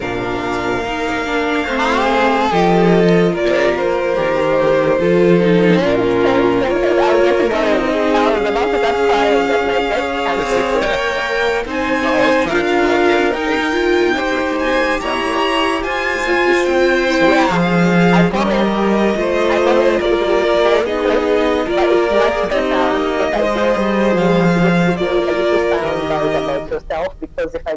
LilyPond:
<<
  \new Staff \with { instrumentName = "violin" } { \time 4/4 \tempo 4 = 72 f''2. dis''4 | d''8 c''2~ c''8 ais'4 | cis''4 dis''4 f''2~ | f''4 g''4 gis''4 f''4 |
g''4. gis''8 ais''4 gis''4 | g''4 f''4 dis''2 | d''4 dis''4 d''4 dis''4~ | dis''4 f''4 d''4 dis''4 | }
  \new Staff \with { instrumentName = "violin" } { \time 4/4 ais'2 c''4 a'4 | ais'2 a'4 f'4 | ais'4. gis'2~ gis'8 | cis''2 c''4 ais'4~ |
ais'4 c''4 cis''4 c''4~ | c''2 ais'4 c''4 | ais'4 gis'4 ais'4 dis'4 | c''2 ais'2 | }
  \new Staff \with { instrumentName = "viola" } { \time 4/4 d'4 dis'8 d'8 c'4 f'4~ | f'4 g'4 f'8 dis'8 cis'4 | f'4 dis'4 cis'2 | gis'4 ais'4 dis'4 f'4 |
dis'8 f'8 g'2~ g'8 f'8~ | f'8 e'8 gis'4 g'4 f'4~ | f'4 dis'4 f'8 g'16 gis'16 g'4 | gis'2 f'4 g'4 | }
  \new Staff \with { instrumentName = "cello" } { \time 4/4 ais,4 ais4 a4 f4 | ais4 dis4 f4 ais,4 | ais4 c'4 cis'2~ | cis'8 c'8 ais4 c'4 d'4 |
dis'2 e'4 f'4 | c'4 f4 g4 a4 | ais4 b4 ais4 c'8 ais8 | gis8 g8 f4 ais4 dis4 | }
>>